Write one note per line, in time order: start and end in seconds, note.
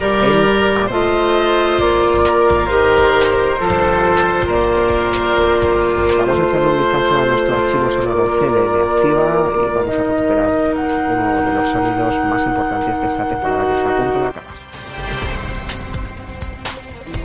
0.00 0.90 G3
0.00 0.90 G4
0.00 0.86 A#4
0.00 0.90 D5
0.86 1.79 A3
0.86 2.68 F4
0.86 2.20 C5
0.86 1.79 D#5
1.79 2.70 A#3
1.79 2.66 D5
2.24 3.59 A#4
2.66 3.59 D#3
2.66 3.58 G4
2.66 4.45 C5
3.58 4.47 F3
3.58 9.85 F4
3.58 4.46 A4
4.46 5.36 A#2
4.46 6.25 A#4
4.46 6.26 D5
5.36 6.25 A#3
6.25 8.04 A3
6.25 8.05 C5
6.25 8.07 C5
8.05 9.87 A#3
8.05 14.32 A#4
8.05 9.84 D5
9.84 13.43 D#3
9.84 13.41 D#4
9.84 10.74 D#5
10.75 14.32 F#5
13.41 14.32 D#4
13.41 14.31 F#4